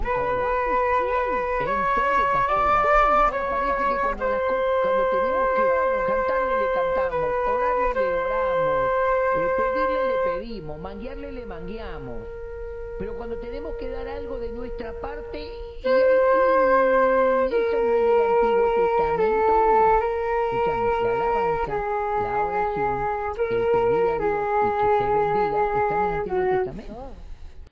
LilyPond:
\new Staff \with { instrumentName = "flute" } { \time 4/4 \tempo 4 = 72 b'2 cis''4 d''4 | cis''4 c''2.~ | c''8 b'4 c''2~ c''8~ | c''8 ais'2.~ ais'8~ |
ais'2. c''4~ | c''4 ais'2 a'4 | ais'2 gis'2 | ais'4 gis'2~ gis'8 fis'8 | }